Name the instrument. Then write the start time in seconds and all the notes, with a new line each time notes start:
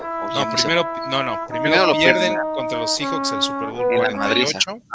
trombone
0.00 E4
1.50 D#4
2.99 C#4
3.75 B3
4.14 C#4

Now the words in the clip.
no, primero, no, no, primero, pierden contra los Seahawks el Super Bowl 48.